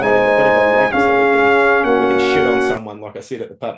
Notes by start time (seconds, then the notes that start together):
0.00 G#3 D#4 C5 G#5
0.91 C#4 G#4 F5
1.83 A#3 F#4 F#5